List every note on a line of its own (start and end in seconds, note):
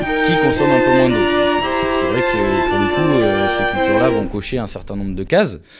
0.00 1.08 D#4
0.00 0.56 D#4
0.00 0.53 G5
0.07 0.56 A#4
0.56 1.62 F4
0.56 1.08 C5
0.56 1.09 A5
1.08 1.60 D4
1.08 1.61 D5
1.08 2.14 A#5
1.60 2.13 E4
1.60 2.15 G4
1.60 2.69 C5
2.13 2.40 F4
2.13 3.74 F4
2.13 3.19 A5
2.41 2.68 E4
2.68 2.93 D4
2.68 3.74 D5
2.93 3.20 C4
3.19 3.74 A#3
3.19 4.25 G5
3.74 4.27 C4
3.74 4.28 E4
3.74 4.00 C5
4.00 4.26 A#4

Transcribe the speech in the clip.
qui consomment un peu moins d'eau. Donc c'est vrai que pour le coup, ces cultures-là vont cocher un certain nombre de cases.